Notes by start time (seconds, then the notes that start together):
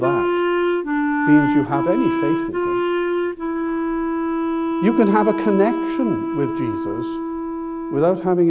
0.00 F4
0.83 D4
1.68 E4
2.50 F4
3.36 E4